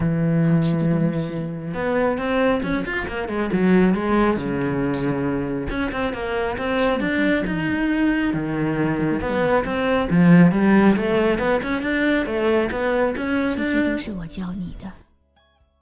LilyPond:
\new Staff \with { instrumentName = "cello" } { \time 4/4 \tempo 4 = 137 e1 | b4 c'4 cis'8 f'8 ais8 gis8 | fis4 gis4 cis2~ | cis4 cis'8 c'8 ais4 c'4 |
d'4 dis'2 dis4~ | dis4 b4 c'4 f4 | g4 a4 b8 cis'8 d'4 | a4 b4 cis'4 d'4 | }